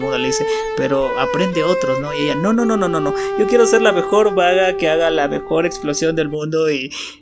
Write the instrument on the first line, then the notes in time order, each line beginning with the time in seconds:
violin
0.00 A4
1.01 B4
1.52 C5
2.05 B4
2.55 G4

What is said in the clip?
mundo le dice, pero aprende otros, ¿no? Y ella, no, no, no, no, no, no, yo quiero ser la mejor vaga que haga la mejor explosión del mundo y...